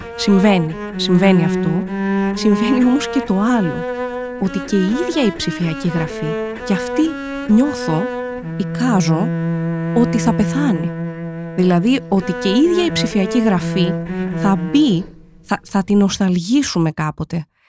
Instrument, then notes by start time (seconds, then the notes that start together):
cello
0.00 A#3
0.71 G#3
0.93 F#3
1.87 G3
2.34 G#3
2.83 A#3
3.27 B3
4.45 C#4
4.69 D#4
4.92 B3
5.12 E4
5.39 D#4
5.64 C#4
5.88 B3
6.08 A3
6.59 B3
7.05 C#4
7.49 B3
8.42 E3
12.20 B3
12.64 G#3
12.88 E3
13.10 A3
13.59 E3
14.08 F#3
14.31 E3
14.53 D#3